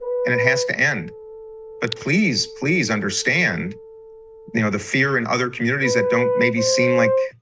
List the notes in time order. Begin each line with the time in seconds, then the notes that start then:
0.00 B4
0.73 A4
5.82 B4
6.56 C5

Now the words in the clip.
and it has to end. But please, please understand, you know, the fear in other communities that don't maybe seem like